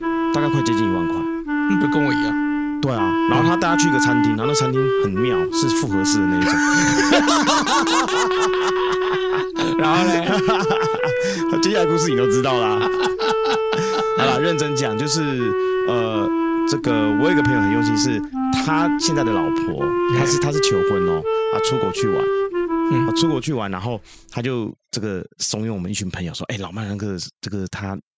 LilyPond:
\new Staff \with { instrumentName = "clarinet" } { \time 4/4 \tempo 4 = 82 e'2 d'2 | e'4 d'4 a'8 g'8 fis'8 e'8 | d'2~ d'8 e'8 fis'4~ | fis'4 e'4 fis'8 a'8 b'8 e'8 |
a'8 g'8 fis'4 a'2~ | a'4 fis'4 e'4 d'4~ | d'4 c'8 d'8 e'4 f'4 | g'4 a'4 g'8. f'16 e'4 | }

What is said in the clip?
大概快接近一万块。那不跟我一样？对啊，然后他带他去一个餐厅，然后那餐厅很妙，是复合式的那一种。然后呢，接下来故事你都知道啦。好啦，认真讲，就是呃，这个我有一个朋友很用心是。他现在的老婆，他是他是求婚哦，啊，出国去玩，嗯，啊，出国去玩，然后他就这个怂恿我们一群朋友说，哎，老麦那个这个他